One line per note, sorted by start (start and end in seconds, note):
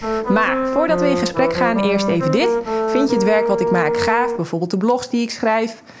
0.01 0.23 A3
0.24 0.45 B3
0.45 0.87 C4
0.87 1.31 F3
1.34 1.53 E3
1.53 1.73 F3
1.73 2.17 G3
2.19 2.39 C4
2.39 2.61 A#3
2.65 3.07 A3
3.07 4.39 A#3